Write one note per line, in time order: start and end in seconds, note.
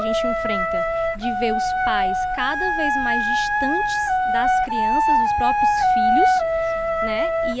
0.00 1.15 E5
1.21 2.35 F#5
2.35 4.07 G#5
4.07 4.65 F#5
4.68 5.25 A5
5.25 5.81 G#5
5.81 6.38 F#5
6.38 7.54 E5